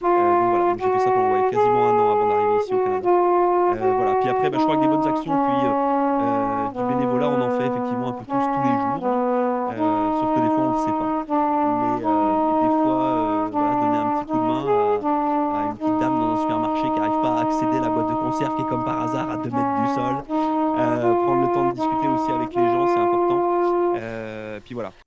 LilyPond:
\new Staff \with { instrumentName = "saxophone" } { \time 4/4 \tempo 4 = 80 f'4 fis'4 gis'4. fis'8 | f'4 fis'4 dis'4 cis'4~ | cis'4 b2 cis'4 | b4 dis'2 d'4 |
dis'2 d'4 dis'8 gis'8 | d'4 dis'2.~ | dis'2 cis'4 dis'4 | f'4 dis'4 f'2 | }